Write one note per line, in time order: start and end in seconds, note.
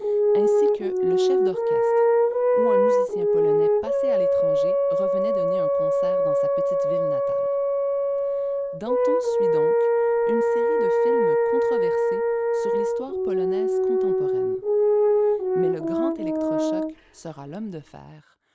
0.00 0.77 G#4
0.80 1.54 F#4
1.54 2.31 A#4
2.31 3.08 B4
3.09 3.83 G#4
3.83 8.83 C#5
8.86 9.23 B4
9.23 13.08 A#4
13.08 14.62 F#4
14.62 15.38 G#4
15.38 15.77 F#4
15.79 16.16 E4
16.16 16.93 D#4